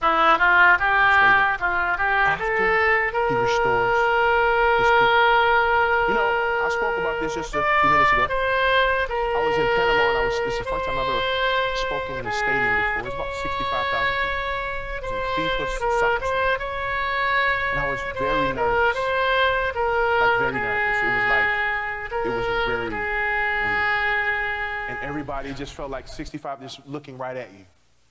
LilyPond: \new Staff \with { instrumentName = "oboe" } { \time 4/4 \tempo 4 = 76 e'8 f'8 g'4 f'8 g'8 a'4 | ais'1~ | ais'4. d''4 c''4 ais'8~ | ais'4. c''2 gis'8~ |
gis'8 cis''2~ cis''8 c''4 | ais'8 c''8 cis''2 c''8 ais'8 | c''4 ais'4 gis'2 | ais'4 gis'2. | }